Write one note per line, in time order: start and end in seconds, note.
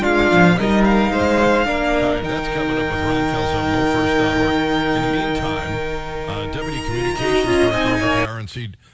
0.00 0.31 G#3
0.00 0.55 D4
0.00 0.55 F4
0.00 0.58 F5
0.31 0.58 F3
0.55 1.10 G3
0.55 1.65 D#4
0.55 1.12 A#4
0.55 0.83 D#5
0.83 2.21 F5
1.10 1.65 G#3
1.10 1.67 C5
1.65 2.21 A#3
1.65 2.20 D4
1.65 7.17 A#4
2.22 7.17 D#3
2.22 6.89 D#4
2.22 6.60 G5
6.60 7.71 A#5
6.89 7.16 F4
7.17 7.45 D#4
7.17 7.46 F#4
7.17 7.99 D#5
7.45 7.71 C#4
7.45 7.72 F4
7.71 7.99 C4
7.71 8.26 D#4
7.71 8.26 G#5
8.00 8.26 A#3
8.00 8.26 C#5